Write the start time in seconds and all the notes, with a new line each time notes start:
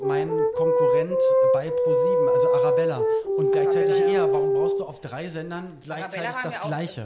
0.00 G4
0.28 A4
0.53 B4
1.08 C5
1.65 B4
2.96 A4
3.25 G4